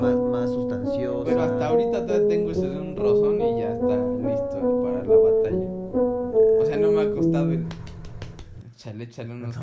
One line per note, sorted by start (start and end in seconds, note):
0.00 0.83 B3
0.83 1.25 C#4
1.28 1.67 B3
1.67 2.07 A#3
2.07 2.49 G#3
2.55 2.97 F#3
2.97 3.39 G#3
3.39 3.80 A#3
3.80 4.22 B3
4.23 4.61 C#4
4.61 5.03 B3
5.07 5.49 A3
5.50 5.92 F#3
5.93 6.32 B3
6.32 6.73 A3
6.73 7.15 G#3
7.17 7.59 E3